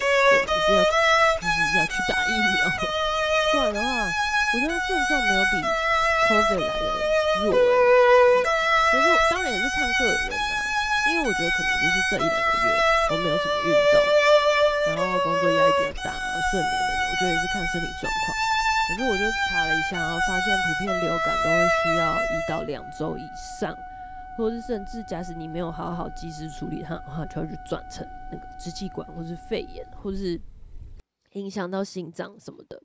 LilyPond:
\new Staff \with { instrumentName = "violin" } { \time 4/4 \tempo 4 = 64 cis''8 dis''8 e''8 gis''8 fis''4 dis''4 | gis''4 fis''4 e''4 dis''4 | b'4 e''4 fis''4 gis''4 | fis''4 e''4 d''2 |
cis''4 fis''2~ fis''16 a''8.~ | a''16 g''4 fis''4 e''4.~ e''16~ | e''16 fis''2.~ fis''8.~ | fis''1 | }